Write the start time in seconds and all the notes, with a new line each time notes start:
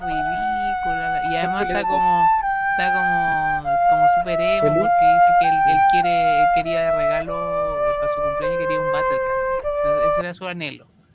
0.00 F#5
1.81 A5
2.41 G5
3.64 F5
4.24 E5
4.82 F5
5.42 G5
6.02 F5
6.63 E5
7.26 D5
8.41 C5
9.63 D5